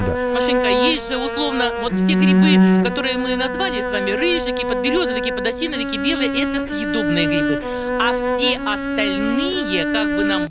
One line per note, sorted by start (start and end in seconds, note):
0.00 0.94 B3
0.94 1.89 A#3
1.90 2.86 F#3
2.87 5.72 B3
5.72 6.67 C#4
6.68 7.61 D4
7.61 8.57 B3
8.57 9.52 C#4
9.53 10.47 D4